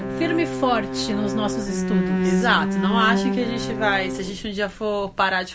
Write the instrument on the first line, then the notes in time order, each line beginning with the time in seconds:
cello
0.00 C3
1.67 F#3
2.56 G3
3.38 C3